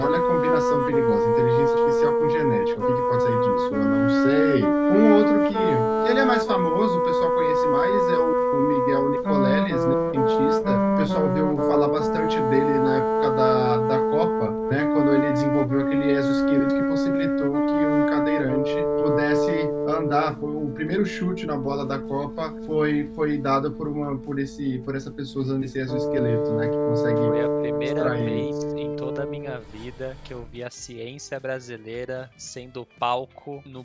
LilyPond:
\new Staff \with { instrumentName = "bassoon" } { \time 4/4 \tempo 4 = 65 b4 ais2 b4 | cis'4 d'4 a4 b4~ | b2 g8 e8 a8 g8 | fis8 d8 a2. |
d'4 cis'2 d'4 | d2 a2~ | a1 | d1 | }